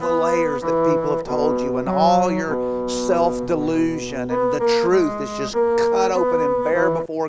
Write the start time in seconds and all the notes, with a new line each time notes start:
0.00 B3
0.61 E3
1.25 B2
1.85 F#3
2.46 B2
4.28 B3
4.58 A#3
4.90 G#3
5.52 A#3
6.12 B3
6.72 E3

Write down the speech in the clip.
the layers that people have told you, and all your self delusion, and the truth is just cut open and bare before